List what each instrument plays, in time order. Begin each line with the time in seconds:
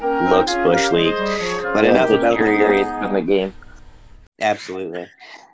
0.00 bassoon A#3, clarinet C#4, oboe A#4, flute G5
0.22 bassoon C4, clarinet D#4
0.45 bassoon C#4, clarinet F4, oboe G#4, flute F5
0.71 clarinet G4, oboe A#4
0.90 bassoon G#3, clarinet G#4, oboe C5, flute D#5
1.17 bassoon G3
1.38 bassoon F3, oboe C#5, flute C#5
1.60 bassoon C#3, oboe F4, flute C5
1.81 clarinet D#4, oboe G4, flute A#4
1.87 bassoon D#3
2.11 clarinet C#4
2.31 bassoon G#2, clarinet B3, oboe D#4, flute G#4